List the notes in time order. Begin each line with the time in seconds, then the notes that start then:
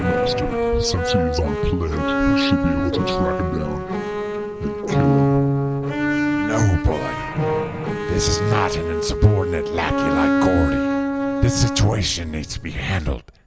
0.00 B3
0.49 A#3
0.96 B3
1.44 G#3
1.95 C#4
2.96 F#3
3.93 G#3
4.90 C#3
5.89 D4
6.91 D#4
7.36 D#3
7.86 G#3
9.85 C#4